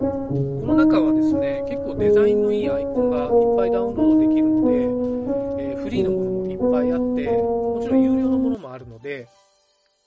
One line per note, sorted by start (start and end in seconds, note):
0.00 0.29 C#4
0.29 0.62 C#3
0.67 1.31 D#4
1.31 1.97 C#4
1.97 2.62 G#3
2.62 2.95 C#4
2.95 3.28 B3
3.28 3.94 A#3
3.97 4.62 D#4
4.62 5.26 B3
5.26 5.92 C#4
5.95 6.59 F#3
6.59 7.25 B3
7.26 7.89 A#3
7.89 8.55 C4